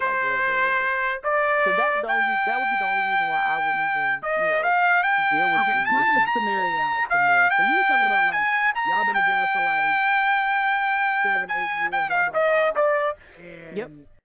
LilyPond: \new Staff \with { instrumentName = "trumpet" } { \time 4/4 \tempo 4 = 146 c''2. d''4~ | d''4 g''2.~ | g''2~ g''16 dis''4 f''8.~ | f''16 g''2 a''4 ais''8.~ |
ais''4~ ais''16 f''4 g''4.~ g''16~ | g''16 gis''4 ais''4 g''4.~ g''16~ | g''1 | gis''4 g''8 f''8 dis''4 d''4 | }